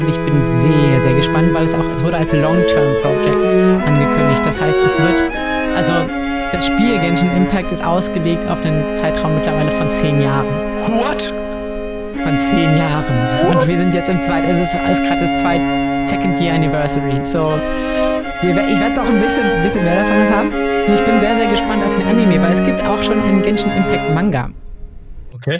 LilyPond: <<
  \new Staff \with { instrumentName = "violin" } { \time 4/4 \tempo 4 = 79 b'2. cis''4 | dis''4 e''4 fis''4 gis''8 fis''8 | f''2 dis''2~ | dis''1 |
f''4 fis''4 f''2~ | f''2. dis''4 | f''4 g''4 gis''4 f''4~ | f''4 dis''2 f''4 | }
  \new Staff \with { instrumentName = "violin" } { \time 4/4 gis'2. a'4~ | a'4 b'4 cis''4 gis'4~ | gis'1~ | gis'1~ |
gis'1~ | gis'1~ | gis'4 ais'4 c''4 gis'4 | ais'2 gis'2 | }
  \new Staff \with { instrumentName = "viola" } { \time 4/4 e'1 | fis'4 b4 fis'8 e'8 dis'4 | cis'2 c'2~ | c'1 |
cis'4 dis'4 cis'2~ | cis'2. dis'4 | cis'2 dis'4 cis'4~ | cis'2 c'4 gis4 | }
  \new Staff \with { instrumentName = "cello" } { \time 4/4 e2. a4 | gis8 fis8 gis4 ais4 c'4 | cis'4 cis4 gis2~ | gis1 |
cis'4 c'4 cis'2 | cis2. c'4 | cis'4 ais4 gis4 cis'8 c'8 | ais8 gis8 fis4 gis4 cis4 | }
>>